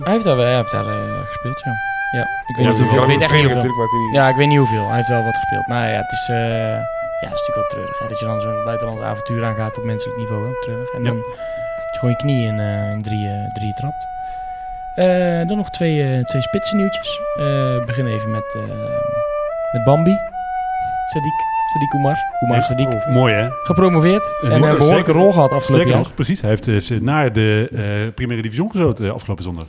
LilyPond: \new Staff \with { instrumentName = "flute" } { \time 4/4 \tempo 4 = 74 d''2 g''4 a''4 | b''16 fis''16 b''8 a''4 g''4 fis''4 | e''4 d''8 cis''8 d''4 cis''4 | b'2 e''2 |
fis''1 | e''4 d''4 cis''4 d''4 | e''4 fis''4 a''4 g''8 f''8 | e''4 d''2 c''4 | }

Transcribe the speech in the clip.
Hij heeft daar, wel- hij heeft daar eh, gespeeld, ja. Ja, ik weet, Ja, niet hoeveel, ik weet echt niet hoeveel. natuurlijk, maar ik weet niet... Ja, ik weet niet hoeveel. Hij heeft wel wat gespeeld. Maar ja, het is, eh, ja, het is natuurlijk wel treurig. Hè? Dat je dan zo'n buitenland avontuur aangaat op menselijk niveau. Wel treurig. En Ja. dan dat je gewoon je knie in, in drie, drie trapt. Eh, dan nog twee, eh, twee spitsen nieuwtjes. Eh, we beginnen even met, met Bambi. Sadiq. Sadiq Oumar. Oumar Sadiq. Mooi hè? Gepromoveerd. Een En een mooie- behoorlijke zeker- rol gehad afgelopen jaar. nog, precies. Hij heeft ze naar de eh Primera Division gezoten afgelopen zondag.